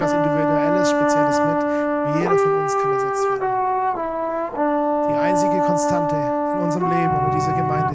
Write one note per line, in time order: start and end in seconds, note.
0.00 2.25 D4
2.26 3.40 G4
3.40 3.95 F#4
3.95 4.52 E4
4.55 6.79 D4
6.79 7.92 F#4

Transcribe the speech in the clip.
was Individuelles, Spezielles mit, aber jeder von uns kann ersetzt werden. Die einzige Konstante in unserem Leben und in dieser Gemeinde